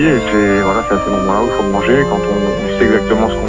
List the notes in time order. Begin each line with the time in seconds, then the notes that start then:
0.00 A3 D#4 C5 F5
0.43 B3 D4 D5
0.85 C4 D#4 D#5
1.30 G4 C5
1.71 F3 G#4 D5
2.59 G3 G4 B4
3.06 F4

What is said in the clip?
et c'est voilà, c'est à ces moments-là où il faut manger. Quand on, on sait exactement ce qu'on